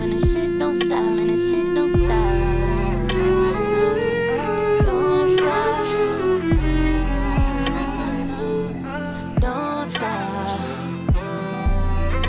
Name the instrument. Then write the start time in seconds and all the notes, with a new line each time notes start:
viola
0.00 F4
3.10 F#4
3.53 G#4
3.96 A#4
4.43 G#4
4.87 F#4
5.51 G#4
5.62 A4
5.74 G#4
6.18 F#4
6.41 E4
6.59 D#4
7.06 C#4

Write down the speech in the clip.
And that shit don't stop, and that shit don't stop. Don't stop. Don't stop.